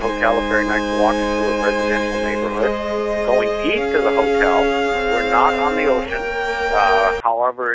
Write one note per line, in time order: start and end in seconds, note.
0.00 3.76 G#3
0.00 2.59 D#4
0.00 3.75 C5
0.00 2.60 G#5
2.59 6.05 G#4
2.59 3.76 D#5
3.75 4.92 C#4
3.75 7.20 C#5
3.75 6.07 F5
4.92 6.07 C4
6.05 7.20 A#3
6.05 7.20 A#4
6.05 7.20 G5